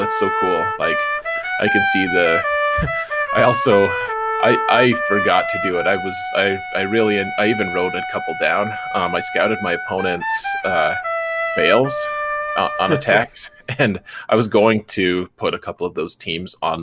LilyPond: \new Staff \with { instrumentName = "trumpet" } { \time 4/4 \tempo 4 = 147 a'2 d''4 e''8 fis''8 | g''4 fis''8 e''8 d''4 e''8 d''8 | cis''4 b'4 a'2 | d''4 e''4 fis''2~ |
fis''1~ | fis''1~ | fis''8 g''8 a''8 g''8 fis''4 e''4~ | e''4 d''2. | }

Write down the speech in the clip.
It's so cool. Like i can see the i also I, I forgot to do it. I was I I really I even wrote a couple down. Um, I scouted my opponent's uh, fails uh, on attacks, and I was going to put a couple of those teams on